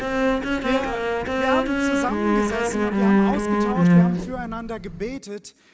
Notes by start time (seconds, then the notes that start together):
0.00 C4
0.43 C#4
0.62 C4
0.84 A#3
1.26 C4
1.66 C#4
2.08 G#3
2.50 A#3
2.72 G#3
2.92 G3
3.35 G#3
3.75 F3